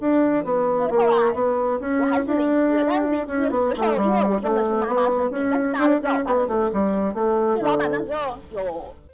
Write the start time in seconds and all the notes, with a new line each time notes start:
0.00 D4
0.44 B3
0.90 A#3
1.34 B3
1.80 C#4
2.26 D4
3.27 C#4
3.50 B3
3.77 A3
3.95 G3
4.42 A3
4.87 B3
5.30 C#4
5.78 D4
6.01 C#4
6.25 B3
6.47 A3
6.73 G3
7.14 A3
7.59 D3